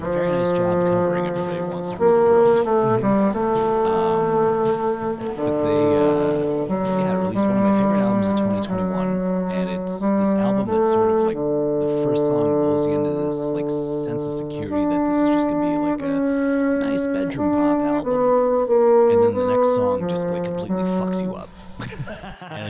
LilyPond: \new Staff \with { instrumentName = "bassoon" } { \time 4/4 \tempo 4 = 90 f2. ais4 | a8 g8 a2. | d2 fis4 g4~ | g4 fis2 g4 |
a4 d2.~ | d2 d'2 | cis'2 d'4 b4 | ais4 b4 f4 fis4 | }